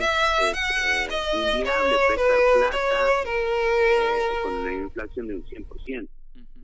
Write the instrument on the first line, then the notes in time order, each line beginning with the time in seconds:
violin
0.00 E5
0.53 F#5
1.10 D#5
1.65 C#5
2.16 B4
2.71 C#5
3.25 A#4